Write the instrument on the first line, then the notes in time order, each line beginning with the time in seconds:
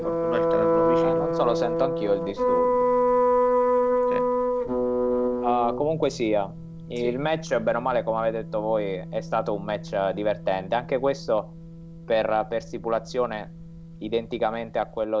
bassoon
0.00 E3
2.35 B3
4.66 B2
5.78 E3